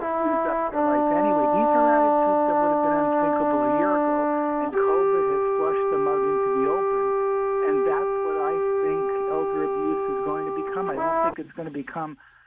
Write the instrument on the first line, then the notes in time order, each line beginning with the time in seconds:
trombone
0.00 E4
0.72 D4
4.72 G4
10.96 E4